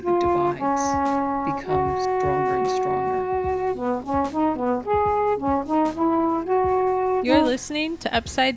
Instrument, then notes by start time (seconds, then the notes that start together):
saxophone
0.00 F4
0.55 C#4
1.63 F#4
3.75 B3
4.03 C#4
4.31 D#4
4.56 B3
4.85 G#4
5.37 C#4
5.65 D#4
5.93 E4
6.44 F#4
7.25 D#4